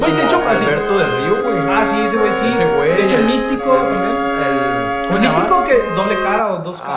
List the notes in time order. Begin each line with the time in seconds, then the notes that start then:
0.00 D#4 A#4 D#5 F#5
0.40 C#5
0.71 G#3 G#4 C5
1.40 C#4 C#5 F5
2.12 C4 A#4 F#5
2.50 A#3
2.83 C4 G#4 D#5 G#5
3.57 C#4 C#5 F5
5.70 G#3 C5 D#5
6.06 F#4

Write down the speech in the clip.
Güey, de hecho, así- Alberto del Río, güey. ah, sí, ese güey sí. Ese güey. De hecho, el, el- místico el- también. El, El se místico que doble cara o dos caras.